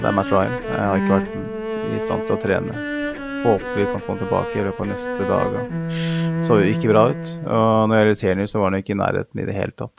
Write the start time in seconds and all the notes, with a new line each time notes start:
0.00 D4
0.20 C#4
0.43 B3
0.62 A3
0.83 G3
1.25 A3
2.73 D4
3.17 C#4
3.61 B3
3.98 A#3
4.86 B3
5.69 E3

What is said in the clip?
Det er Matt Ryan. Jeg har ikke vært i stand til å trene. Håper vi kan få han tilbake i løpet av neste dager så jo ikke bra ut. Og når det gjelder Tierney, så var han ikke i nærheten i det hele tatt,